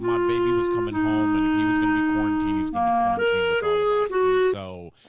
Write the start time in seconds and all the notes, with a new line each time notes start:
0.00 F4
0.90 D#4
2.72 A#3
3.17 A#4
3.61 G#4
4.09 F#4